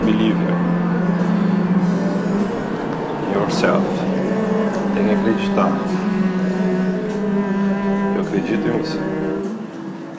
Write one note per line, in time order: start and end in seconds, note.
0.00 2.35 F3
2.36 4.12 A#3
4.12 4.71 A3
4.71 5.87 G3
5.87 7.05 F#3
7.06 8.22 G3
8.22 9.40 D#3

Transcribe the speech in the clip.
believer. In yourself. Tem que acreditar. Eu acredito em você.